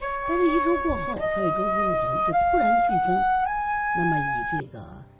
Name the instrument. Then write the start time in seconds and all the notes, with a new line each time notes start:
flute
0.00 C#5
1.19 D#5
2.31 F5
2.88 F#5
3.45 G#5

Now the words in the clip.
但是，一周过后，调理中心的人就突然剧增。那么，以这个